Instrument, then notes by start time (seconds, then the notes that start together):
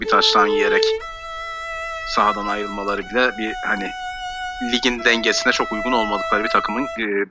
violin
0.04 A4
1.00 E5
3.02 F#5
4.97 E5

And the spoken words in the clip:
bir taştan yiyerek sahadan ayrılmaları bile bir hani ligin dengesine çok uygun olmadıkları bir takımın e,